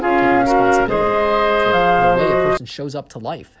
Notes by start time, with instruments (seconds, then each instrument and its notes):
0.00 bassoon C#4, clarinet F4, oboe G#4, flute F5
0.45 clarinet F#4, oboe A#4
0.86 bassoon G#3, clarinet G#4, oboe C5, flute D#5
1.72 bassoon F3, flute F5
2.16 clarinet F#4, flute D#5